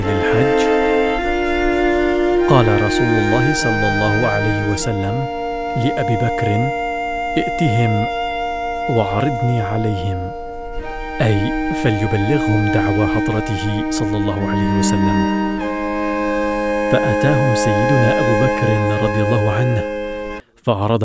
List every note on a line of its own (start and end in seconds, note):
0.00 1.22 C4
0.00 1.18 D#4
0.00 1.20 A4
0.00 2.39 F5
1.18 2.37 D4
1.18 3.58 F4
1.18 15.59 A#4
2.37 3.57 D#4
2.37 4.79 G5
3.60 4.79 D#3
3.60 4.80 D#4
4.79 10.79 A#3
4.79 10.80 D4
4.79 10.81 F5
10.79 14.38 D#4
10.79 20.40 D#4
10.79 14.41 G5
14.38 15.58 G3
14.38 15.59 A#5
15.59 20.40 G#3
15.59 20.39 C5
15.59 20.39 G#5